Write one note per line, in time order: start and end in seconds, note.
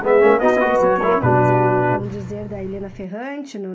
0.00 0.22 G#3
0.00 0.20 B3
0.00 0.40 G#4
0.00 0.39 E5
0.20 0.41 A#3
0.20 0.40 C#4
0.39 0.80 B3
0.39 0.53 D#4
0.39 0.60 F#4
0.39 0.80 D#5
0.56 0.60 E4
0.56 1.01 F#4
0.56 1.02 B4
0.80 1.20 F#3
0.80 1.22 C#5
1.02 1.22 E4
1.02 1.23 A#4
1.22 2.03 B2
1.22 2.02 D4
1.22 2.04 F#4
1.22 2.02 B4